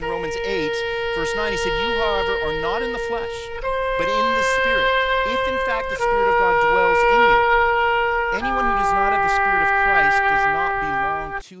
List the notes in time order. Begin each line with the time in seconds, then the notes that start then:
0.01 A#4
3.63 C5
5.99 A#4
8.40 G4